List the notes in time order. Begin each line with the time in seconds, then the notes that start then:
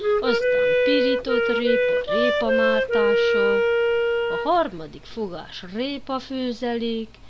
0.00 G#4
0.22 A#4
0.40 B4
1.26 A#4
1.63 B4
2.06 D5
2.45 C5
2.88 A#4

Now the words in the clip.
aztán pirított répa répamártással, a harmadik fogás répa főzelék,